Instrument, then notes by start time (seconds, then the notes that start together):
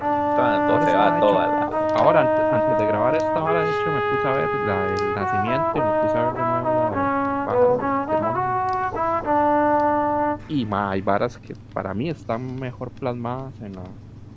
trombone
0.00 D4
1.71 D#4
3.45 G#4
5.19 F#4
5.46 E4
5.76 D#4
6.35 E4
6.63 D#4
6.93 C#4
7.49 B3
7.80 C#4
8.07 D#4
8.22 E4
8.34 F#4
8.94 E4
9.24 D4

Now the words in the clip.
Está va hecho- toda la. Ahora, antes, antes de grabar esta hora, de hecho, me puse a ver la del nacimiento y me puse a ver de nuevo la del pájaro del demonio. Y ma, hay varas que para mí están mejor plasmadas en la